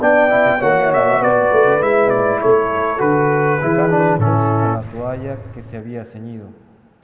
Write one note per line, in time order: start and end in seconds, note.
0.00 0.60 B3
0.00 0.29 D4
0.00 0.58 D5
0.00 0.61 G5
0.29 0.59 E4
0.58 1.20 A#3
0.58 1.80 F#4
0.58 1.18 C#5
0.58 0.92 F#5
0.92 1.22 E5
1.20 1.50 B3
1.20 2.41 B4
1.20 1.82 D5
1.51 1.80 A3
1.80 2.40 G#3
1.80 2.98 E4
1.80 2.09 E5
2.09 2.39 D5
2.41 3.00 A3
2.41 3.61 A4
2.41 3.00 C#5
2.98 3.60 D3
2.98 3.58 F#4
2.98 4.20 B4
3.61 4.17 E3
3.61 3.90 E4
3.61 4.20 G#4
3.90 4.19 D4
4.17 4.77 A2
4.17 4.79 C#4
4.17 4.80 E4
4.17 4.80 A4